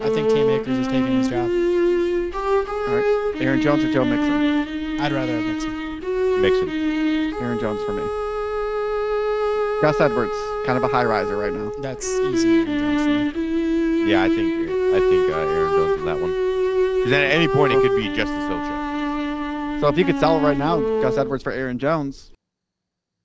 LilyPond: \new Staff \with { instrumentName = "viola" } { \time 4/4 \tempo 4 = 90 a4 c'4 f'4. g'8 | gis'4 dis'4 d'4 dis'4~ | dis'4 fis'4 dis'4 gis'4~ | gis'1~ |
gis'2 fis'8 e'8 d'4 | e'2 fis'4 g'4 | fis'2 g'4 d'4~ | d'2 cis'4 a4 | }